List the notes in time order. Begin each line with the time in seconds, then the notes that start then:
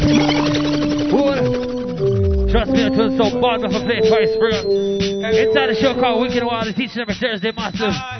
0.00 D4
1.34 B3
1.98 G3
2.66 C4
3.29 B3
3.96 A3
4.62 G3
5.26 A3
5.93 B3